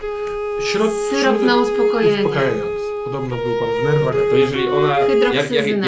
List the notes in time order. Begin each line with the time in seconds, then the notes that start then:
0.00 G#4
3.30 A#4
4.12 G#4
4.55 F#4
4.94 G#4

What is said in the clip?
Środ, Syrop środek na uspokojenie. uspokajający. Podobno był pan w nerwach. Dobra, to jeżeli ona... Jak, jak, Hydroksyzyna.